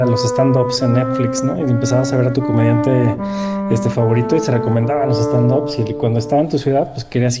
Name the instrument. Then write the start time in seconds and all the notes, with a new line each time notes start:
bassoon
0.00 B3
0.78 C4
1.57 C#4
2.37 D4
3.16 G3
3.97 A3
4.78 D3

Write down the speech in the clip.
los stand-ups en Netflix, ¿no? Y empezabas a ver a tu comediante este, favorito y se recomendaban los stand-ups y cuando estaba en tu ciudad, pues querías